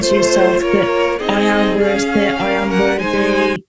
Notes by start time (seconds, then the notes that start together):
0.00 A3 F4 C5
0.60 A#3 A#4 C#5
1.18 C4 D#4 G#4 D#5
1.79 C#4 F5
2.40 A#3 A#4
2.70 F#5
2.96 G#3 D#4 C5 G#5